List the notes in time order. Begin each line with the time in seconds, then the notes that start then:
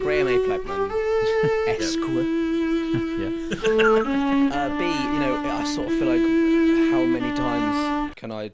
0.00 F#4
0.67 G4
0.89 A4
1.78 E4
3.62 A3
4.04 C#4
4.52 D4
5.87 E4
7.19 D4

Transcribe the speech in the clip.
Graham A. Plebman, Esquire. yeah. Uh, B, you know, I sort of feel like uh, how many times can I